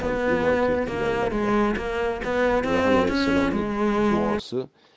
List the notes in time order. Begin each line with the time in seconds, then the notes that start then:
0.00 B3
0.87 A#3
1.31 G#3
1.76 A#3
2.24 B3
2.64 C4
3.08 C#4
3.52 G#3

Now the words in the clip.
ham iymon keltirganlarga. Ibrohim alayhissalomni duosi